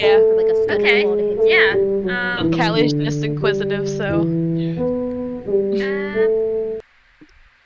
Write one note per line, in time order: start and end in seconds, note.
0.01 0.68 A3
0.68 1.36 G#3
1.36 1.70 A3
1.71 2.03 G3
2.03 2.37 F#3
2.40 2.73 E3
2.73 3.40 D3
3.40 4.08 G3
4.09 4.76 E3
4.76 5.45 B3
5.46 6.13 G3
6.13 6.80 A3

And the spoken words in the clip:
Yeah. looking for like a stud in the wall to hang something Yeah. Um, Knock Callie's just inquisitive, so um,